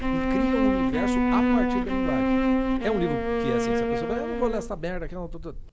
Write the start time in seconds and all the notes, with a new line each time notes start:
0.00 C4
0.92 B3
1.87 C4
2.80 A#3